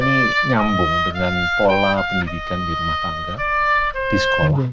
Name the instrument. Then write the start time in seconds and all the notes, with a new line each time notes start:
oboe
0.00 D5
0.58 D#5
1.13 F5
1.68 G5
1.96 F5
2.26 D#5
3.37 D5
3.94 C5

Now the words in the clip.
ini nyambung dengan pola pendidikan di rumah tangga, di sekolah,